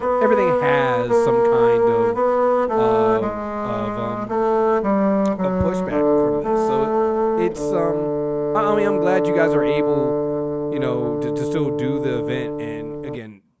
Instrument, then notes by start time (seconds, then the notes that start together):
bassoon
0.00 B3
1.08 A#3
2.14 B3
2.68 A3
3.20 G#3
4.28 A3
4.82 G3
5.37 F#3
5.89 D3
6.42 A3
7.54 D3